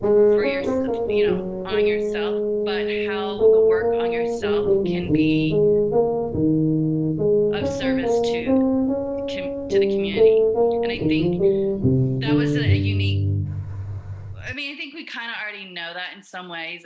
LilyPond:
\new Staff \with { instrumentName = "tuba" } { \time 4/4 \tempo 4 = 142 gis4 cis'8 c'8 ais8 gis8 fis4 | gis1 | a4 ais4. gis8 g8 f8 | dis4 gis4 ais4 dis4~ |
dis4 gis4 cis'8 c'8 ais4 | c'4 cis'2 g4 | a4 ais4 dis8 f8 g4 | c4 d4 g,2 | }